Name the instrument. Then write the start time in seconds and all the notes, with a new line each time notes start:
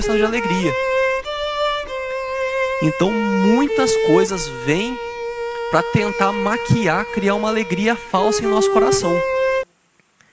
violin
0.01 G#4
0.33 A#4
0.61 C5
1.24 D5
1.87 C5
3.04 A#4
3.67 A4
4.29 A#4
8.15 G#4
8.43 G4
9.02 C5